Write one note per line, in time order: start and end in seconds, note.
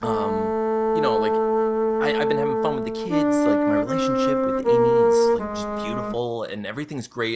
0.01 3.08 A3
3.08 3.85 D4
3.85 4.62 C4
4.64 5.37 A#3
5.37 6.14 G#3